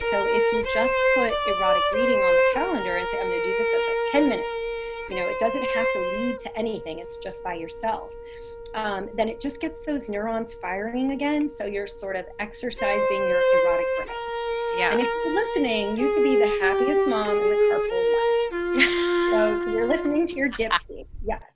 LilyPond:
\new Staff \with { instrumentName = "violin" } { \time 4/4 \tempo 4 = 94 ais'4 c''4 d''4 c''4 | ais'1 | c''2 ais'2~ | ais'1~ |
ais'1 | c''2 ais'2~ | ais'4 gis'4 g'4 gis'4 | ais'4 f'2. | }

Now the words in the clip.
So if you just put erotic reading on the calendar and say, I'm going to do this as like 10 minutes, you know, it doesn't have to lead to anything, it's just by yourself um, then it just gets those neurons firing again. So you're sort of exercising your erotic brain. Yeah. And if you're listening, you could be the happiest mom in the carpool line. so, you're listening to your Dipsea. Yes.